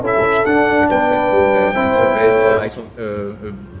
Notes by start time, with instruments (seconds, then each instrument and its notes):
0.00 tuba C#4, trombone E4, horn A4, trumpet E5
0.45 trombone D4, tuba D4, trumpet F#5
0.89 tuba B3, horn B4, trumpet G5
1.31 tuba G3
1.74 tuba C4, trombone E4, horn C5
1.95 tuba B3
2.17 tuba A3, horn C#5